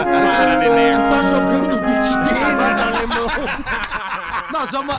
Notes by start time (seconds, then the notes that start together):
0.00 C#4 F4 G#4 F5
0.34 C4 D#4
0.60 A#3 C#4 A#4
0.92 G#3
1.20 F#3 D#5
1.78 G#3 C4 G#4
2.10 F#4
2.37 C#3 G#3 F4 C#5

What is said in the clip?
Para, Tu Leleco. tá jogando beat tênis, alemão. Nós vamos.